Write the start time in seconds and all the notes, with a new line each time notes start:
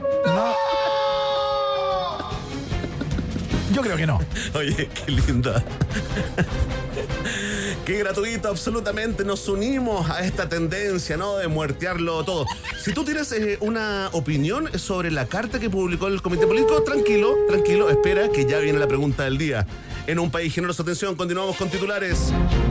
0.00 C#5
2.12 B4
16.35 A4
16.90 G#4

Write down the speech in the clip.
No. Yo creo que no. Oye, qué linda. Qué gratuito, absolutamente. Nos unimos a esta tendencia, ¿no? De muertearlo todo. Si tú tienes eh, una opinión sobre la carta que publicó el Comité Político, tranquilo, tranquilo, espera que ya viene la pregunta del día. En un país generoso, atención, continuamos con titulares.